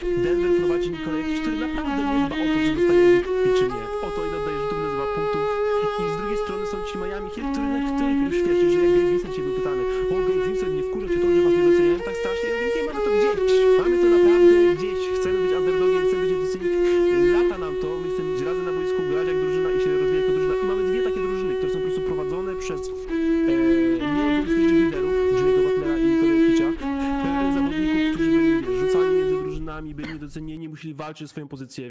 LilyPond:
\new Staff \with { instrumentName = "viola" } { \time 4/4 \tempo 4 = 65 f'4 dis'4 cis'8 dis'8 f'8 fis'8 | gis'1 | cis'4 f'4 fis'2 | f'4 ais'4 gis'8 fis'8 f'4 |
fis'2 f'4 fis'4~ | fis'1~ | fis'4 e'4 d'8 e'8 fis'4 | e'4 cis'4 dis'8 e'8 fis'4 | }